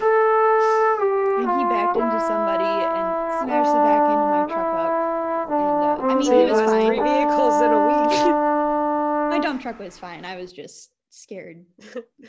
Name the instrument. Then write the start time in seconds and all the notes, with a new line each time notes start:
trombone
0.00 A4
0.99 G4
1.45 F4
1.98 E4
3.48 D4
4.49 E4
5.48 D4
6.00 C4
6.24 B3
6.47 A3
7.00 D4